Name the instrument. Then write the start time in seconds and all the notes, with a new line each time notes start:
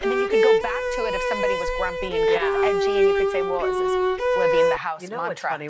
violin
0.01 G4
0.30 A4
0.60 B4
2.10 A4
2.39 G4
3.61 F#4
4.18 B4